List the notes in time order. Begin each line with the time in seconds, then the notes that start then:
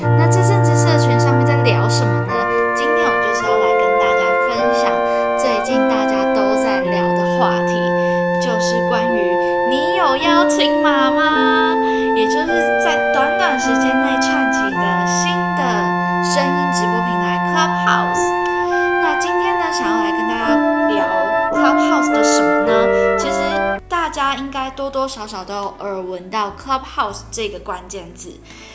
0.00 A#2 D4 F4 A#4
2.28 A#3 F4 A#4 D5
3.39 A3 C5 F5
4.54 A#3 D5 G5
5.65 C4 E4 C5
6.81 F3 F4 A5
9.07 F4
10.19 D4 D5 A#5
11.32 C4 A4 A5
12.47 A#3 D5 G5
13.58 C4 E4 C5
14.71 F3 F4 A5
18.16 F4
18.70 G5
19.26 A5
19.81 E4
20.39 D4 E4 E5
20.98 C#4
21.52 D4 F4 F5
22.11 A4 D5
22.64 G3 A#4 E5
23.21 E4 C#5 F5
23.50 D5 G5